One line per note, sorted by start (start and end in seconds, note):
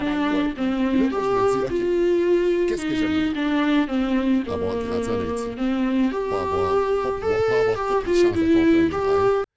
0.00 0.54 D4
0.56 1.11 C4
1.11 1.66 G4
1.70 2.78 F4
2.78 3.33 D#4
3.35 3.87 D4
3.87 4.43 C4
4.46 5.57 A#3
5.57 6.11 C4
6.11 7.22 G4
7.22 7.75 A4
7.75 8.03 G4
8.06 8.33 F4
8.34 8.89 E4
8.91 9.44 G4